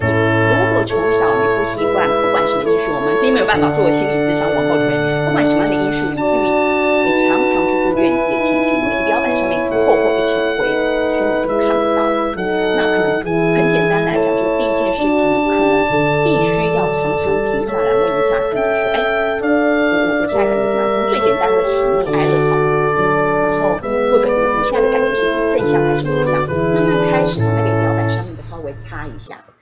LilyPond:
<<
  \new Staff \with { instrumentName = "oboe" } { \time 4/4 \tempo 4 = 68 a'4 cis''4 e''4 cis''4 | fis''2. a''4~ | a''4 gis''2 fis''4~ | fis''4 e''4 fis''4 gis''4 |
a''1 | e''4 g''4 f''4 e''4~ | e''4 d''2 e''8 d''8 | c''4 b'8 c''16 d''16 b'4 a'4 | }
  \new Staff \with { instrumentName = "horn" } { \time 4/4 e'4 a'4 b'4 a'4~ | a'2. d''4 | b'2 cis''2 | b'2 a'4 gis'4 |
cis''4 d''2. | cis''4 e''4 d''2 | cis''4 a'2 b'4~ | b'8 a'4 gis'16 fis'16 gis'4 e'4 | }
  \new Staff \with { instrumentName = "horn" } { \time 4/4 cis'4 e'2. | d'2. fis'4~ | fis'4 e'2. | dis'4 e'4 dis'4 e'4~ |
e'4 fis'8 g'8 a'2~ | a'2. ais'4 | a'8 g'8 fis'4 d'4 b4 | c'8 e'8 f'8 b8 e'8 d'8 cis'4 | }
  \new Staff \with { instrumentName = "tuba" } { \time 4/4 a,4 a4 gis4 a4 | d2 d'2 | dis'4 e'8 dis'8 cis'8 b8 a4~ | a4 gis4 fis4 e4 |
a4 d'4 d8 e8 fis8 g8 | a4 cis'4 d'4 g4 | a4 d4 fis4 gis4 | a4 d4 e4 a,4 | }
>>